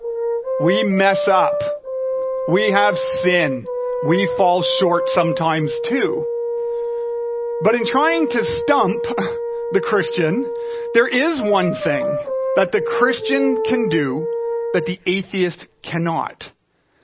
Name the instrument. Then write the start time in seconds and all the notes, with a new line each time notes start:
horn
0.00 A#4
0.43 C5
0.90 D5
1.83 C5
3.64 B4
4.52 C5
5.46 A#4
11.36 D#5
11.81 D5
12.24 C5
12.74 A#4
13.18 A4
14.07 A#4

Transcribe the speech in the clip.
We mess up. We have sin. We fall short sometimes too. But in trying to stump the Christian, there is one thing that the Christian can do that the atheist cannot.